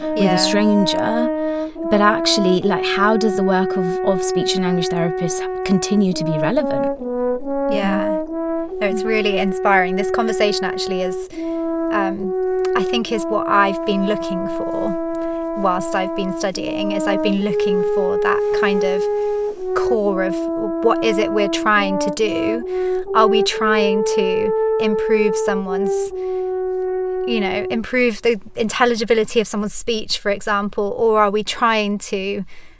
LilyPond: \new Staff \with { instrumentName = "horn" } { \time 4/4 \tempo 4 = 69 dis'2 e'4 fis'4~ | fis'2. dis'8 cis'8 | b8 cis'8 dis'8 e'8 fis'2~ | fis'4 e'4 fis'4 e'4~ |
e'2. dis'4 | gis'2~ gis'8 fis'8 e'4~ | e'4 d'8 e'8 fis'8 g'8 a'4~ | a'4. g'8 fis'2 | }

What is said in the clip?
with a stranger but actually like how does the work of of speech and language therapists continue to be relevant Yeah. No, it's really inspiring. This conversation actually is, um, I think, is what I've been looking for whilst I've been studying. Is I've been looking for that kind of core of what is it we're trying to do? Are we trying to improve someone's you know, improve the intelligibility of someone's speech, for example, or are we trying to